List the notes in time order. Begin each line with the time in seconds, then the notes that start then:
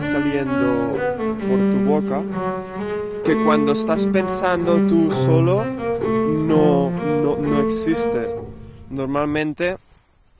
0.00 D4
0.46 C#4
0.96 B3
1.18 A3
1.40 G3
2.33 F#3
2.79 G#3
3.29 A3
3.94 G3
4.17 F#3
4.65 G3
5.12 C3
5.57 C4
5.78 A#3
6.03 A3
6.52 F3
6.97 A#3
7.46 A3
7.90 A#3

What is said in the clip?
saliendo por tu boca que cuando estás pensando tú solo no, no, existe. Normalmente